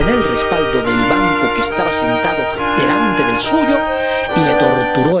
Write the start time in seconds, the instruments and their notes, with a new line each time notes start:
0.00 double bass D#4, trombone G4, clarinet A#4, violin D#5
0.83 double bass D4, trombone F4, violin F5
1.69 double bass D#4, trombone D#4, violin G5
2.57 double bass D4, trombone F4, violin G#5
3.43 trombone D#4, double bass D#4, violin G5
3.86 clarinet C5
4.27 double bass B3, trombone D4, clarinet D5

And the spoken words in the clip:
en el respaldo del banco que estaba sentado delante del suyo y le torturó